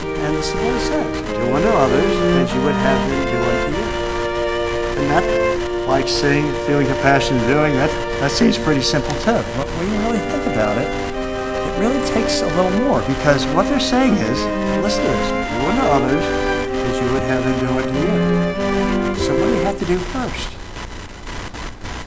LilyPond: <<
  \new Staff \with { instrumentName = "violin" } { \time 4/4 \tempo 4 = 97 ais'2 c''4 d''4 | dis''4 f''4 d''2 | c''4 d''2.~ | d''1 |
f''2 dis''4 d''4~ | d''4 dis''2. | f''2 g''4 dis''4~ | dis''4 d''2 c''4 | }
  \new Staff \with { instrumentName = "violin" } { \time 4/4 g'2 gis'2 | ais'4 c''4 ais'2 | c''4 ais'2.~ | ais'1 |
g'1~ | g'2. c''4~ | c''4 ais'8 gis'8 g'2~ | g'4 gis'4 g'8 f'8 e'4 | }
  \new Staff \with { instrumentName = "viola" } { \time 4/4 dis'2. f'4 | ais4 f'2.~ | f'1~ | f'1 |
d'2 c'4 d'4~ | d'4 c'4. dis'4. | d'8 c'8 d'2 c'4~ | c'2 b4 g4 | }
  \new Staff \with { instrumentName = "cello" } { \time 4/4 dis2 gis4 g8 f8 | g4 a4 ais2 | a4 ais2.~ | ais1 |
b2 c'2 | b4 c'4. ais8 gis8 g8 | gis4 ais4 b4 c'4 | c4 f4 g4 c4 | }
>>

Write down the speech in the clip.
And this is what it says. Do unto others as you would have them do unto you. And that, like saying, feeling compassion and doing, that, that seems pretty simple too. But when you really think about it, it really takes a little more because what they're saying is, listen to this, do unto others as you would have them do unto you. So what do you have to do first?